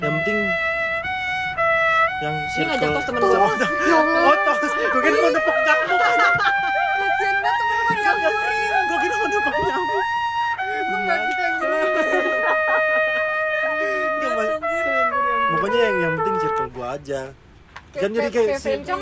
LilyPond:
\new Staff \with { instrumentName = "trumpet" } { \time 4/4 \tempo 4 = 115 e''2 fis''4 e''4 | fis''2 d''2~ | d''2~ d''16 dis''4 f''8.~ | f''16 g''2 ais''4 gis''8.~ |
gis''2~ gis''16 ais''4.~ ais''16~ | ais''16 fis''2 dis''4.~ dis''16~ | dis''1 | e''4 cis''4 b'4 a'4 | }